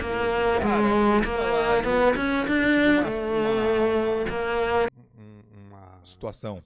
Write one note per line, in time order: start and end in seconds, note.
0.00 0.61 A#3
0.62 1.23 G#3
1.24 1.83 A#3
1.83 2.14 B3
2.16 2.46 C#4
2.47 3.03 D4
3.03 4.26 A3
4.29 4.88 A#3